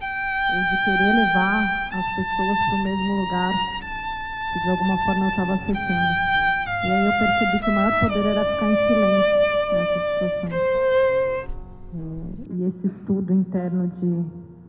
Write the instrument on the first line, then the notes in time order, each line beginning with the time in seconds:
violin
0.00 G5
1.90 A5
2.85 A#5
3.81 A5
5.74 G5
6.65 F5
7.61 E5
8.09 D5
10.51 C5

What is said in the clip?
ou de querer levar as pessoas para o mesmo lugar que de alguma forma eu estava acessando. E aí eu percebi que o maior poder era ficar em silêncio nessas situações. É, e esse estudo interno de